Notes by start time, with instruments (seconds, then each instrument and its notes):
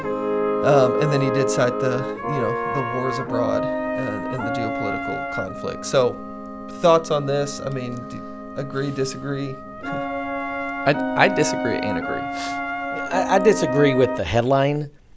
0.00 tuba G#3, trombone C4, horn D#4, trumpet G#4
2.15 trombone F4, trumpet C#5
2.22 tuba A#3, horn A#4
3.27 tuba C4, trombone D#4, horn G#4, trumpet D#5
4.38 tuba C#4, trombone C#4, trumpet F5
5.47 tuba G#3, trombone C4, trumpet D#5
9.82 trombone C#4, tuba C#4, trumpet F5
10.91 tuba C4, trombone D#4, trumpet F#5
12.01 trombone C#4, tuba C#4, trumpet F5
13.11 tuba C4, trombone D#4, trumpet D#5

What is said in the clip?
um, and then he did cite the, you know, the wars abroad and, and the geopolitical conflict. So, thoughts on this? I mean, do, agree, disagree? I, I disagree and agree. I, I disagree with the headline.